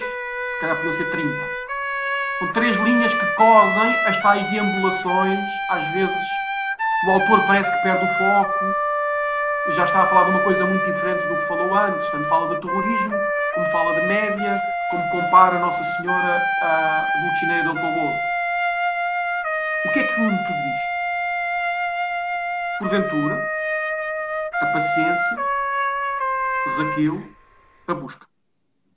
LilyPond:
\new Staff \with { instrumentName = "trumpet" } { \time 4/4 \tempo 4 = 71 b'2 cis''4 d''4 | e''4 fis''4 g''2 | a''8 g''8 f''4 d''2~ | d''2. c''8 d''8 |
dis''4 f''2 g''4~ | g''4 f''2 dis''4 | f''2. dis''4~ | dis''4 f''4 cis''4 c''4 | }